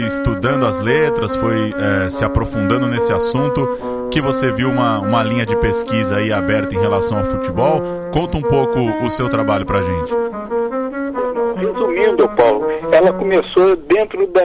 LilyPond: \new Staff \with { instrumentName = "bassoon" } { \time 4/4 \tempo 4 = 143 cis'4 c'4 ais4 c'4 | cis'4 cis4 cis'4 ais4 | b4 b,4 c'4 cis'4 | c'4 ais4 c'4 cis'4 |
ais4 c'4 f2 | ais4 dis'4 cis'4 b4 | ais8 gis8 ais8 c'8 cis'8 b8 ais8 fis8 | b8 ais8 gis8 cis8 dis8 e8 fis4 | }